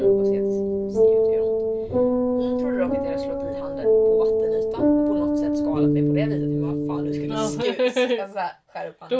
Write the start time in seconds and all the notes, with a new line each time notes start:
0.00 G3
0.94 A3
1.92 B3
2.88 C#4
3.82 A3
4.79 D4
5.73 D3